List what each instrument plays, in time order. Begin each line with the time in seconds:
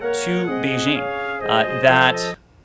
0.00 tuba A#3, trombone A#4, clarinet C#5, trumpet F#5
0.46 tuba C4, trombone G#4, clarinet D#5
0.93 tuba C#4, clarinet C#5, trumpet F5
1.39 tuba G#3, clarinet C5, trumpet D#5
1.64 tuba F#3
1.87 tuba F3, trombone A4, trumpet F5
2.13 trumpet D#5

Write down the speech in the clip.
To Beijing, that